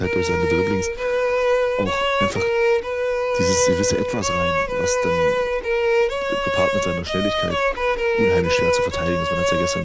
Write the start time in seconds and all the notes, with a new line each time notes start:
0.02 A#4
0.97 B4
1.85 C#5
2.34 A#4
2.82 B4
4.21 C#5
4.67 B4
5.63 A#4
6.09 C#5
7.06 D#5
7.50 C#5
7.76 B4
7.96 A#4
8.43 B4
8.90 C#5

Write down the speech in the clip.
halt durch seine Dribblings auch einfach dieses gewisse Etwas rein, was dann gepaart mit seiner Schnelligkeit unheimlich schwer zu verteidigen ist. Man hat es ja gestern